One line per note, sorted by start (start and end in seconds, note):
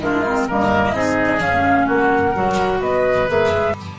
0.00 0.47 G#3
0.00 0.25 D4
0.00 0.47 F4
0.00 0.47 A#4
0.25 0.48 C4
0.47 0.93 G3
0.47 0.95 A#3
0.47 0.94 A#4
0.47 1.41 D#5
0.93 1.39 C4
0.93 1.39 D#4
0.93 1.86 G#4
1.39 2.33 C#4
1.39 1.86 C#4
1.39 1.88 F5
1.86 2.34 A#3
1.86 2.30 F#4
1.86 2.81 F#5
2.30 2.80 F#3
2.30 3.28 F#4
2.30 2.77 A#4
2.80 3.27 B3
2.80 3.74 B4
2.80 3.28 D#5
3.28 3.52 A#3
3.28 3.74 G#4
3.28 3.74 E5
3.52 3.74 G#3